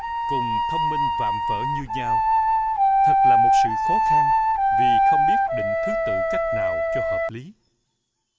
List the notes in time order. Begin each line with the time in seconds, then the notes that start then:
0.00 A#5
1.87 A5
2.76 G5
3.67 A5
4.57 G5
5.48 E5